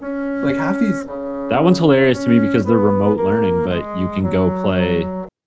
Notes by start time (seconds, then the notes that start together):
0.00 C#4
1.06 C#3
2.11 C#4
2.64 B3
3.16 A#3
3.69 G#3
4.22 F#3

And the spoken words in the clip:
like half these That one's hilarious to me because they're remote learning, but you can go play